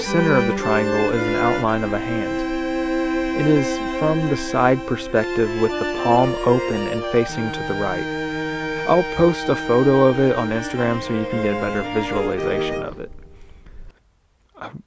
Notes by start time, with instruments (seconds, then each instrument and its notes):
0.00 cello G3, violin B4 G5
0.07 viola G4
0.58 cello D4, violin C5 A5
1.11 viola F4, violin B4 F5
1.64 viola E4, violin C5 G5
1.70 cello C4
5.09 viola F4, cello F4, violin A5
5.42 cello E4
5.68 cello D4, violin D5
5.96 cello C4
6.21 cello A#3, violin A#5
6.46 violin C5
6.75 violin D5
7.00 violin G5
7.28 cello D#3, viola D#4, violin A#4
9.69 cello D#4
10.52 cello D4
10.75 cello C4, violin C5
11.03 cello A#3
11.31 cello G#3, violin F5
11.80 cello A#3, viola D4, violin A#4
12.11 violin G#4
12.35 cello D#3, viola A#3, violin G4 D#5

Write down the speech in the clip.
center of the triangle is an outline of a hand. It is from the side perspective with the palm open and facing to the right. I'll post a photo of it on Instagram so you can get a better visualization of it. I